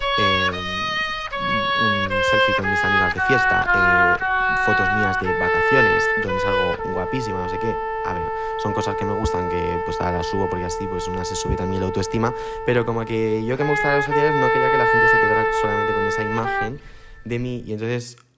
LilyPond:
\new Staff \with { instrumentName = "oboe" } { \time 4/4 \tempo 4 = 115 cis''4 dis''4. cis''4. | c''4 gis'4 fis'4 f'4 | fis'2 a'2 | b'4 a'2.~ |
a'1~ | a'1~ | a'2 gis'4 a'4~ | a'2.~ a'8 g'8 | }